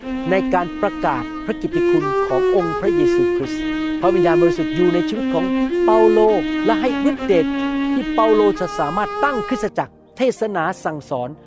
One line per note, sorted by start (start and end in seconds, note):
0.02 0.59 C4
0.59 1.72 D#4
1.72 2.00 F4
2.00 2.29 G4
2.29 2.57 F#4
2.59 2.83 G#4
2.83 3.41 F4
3.44 4.01 D#4
4.02 4.55 F4
4.55 5.12 D#4
5.14 5.69 C4
5.69 6.26 F4
6.29 6.86 D#4
6.86 7.14 C#4
7.18 7.29 C4
7.29 7.99 C#4
7.99 8.54 D#4
8.54 9.69 G#4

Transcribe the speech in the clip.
ในการประกาศ พระกิตติคุณขององค์พระเยซูคริสต์พระวิญญาณบริสุทธิ์อยู่ในชีวิตของเปาโลและให้ฤทธิเดชที่เปาโลจะสามารถตั้งคริสตจักร เทศนาสั่งสอน